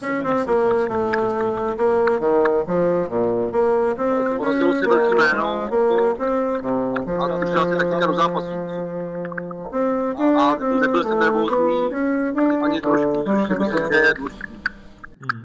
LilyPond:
\new Staff \with { instrumentName = "bassoon" } { \time 4/4 \tempo 4 = 136 cis'8 c'8 ais4 a2 | ais4 dis4 f4 ais,4 | ais4 c'4 cis'4 ais4 | gis4 ais4 c'4 c4 |
f1~ | f2 c'4 d'4 | c'4 a4 b4 cis'4 | d'4 d4 g8 fis16 g16 e8 dis8 | }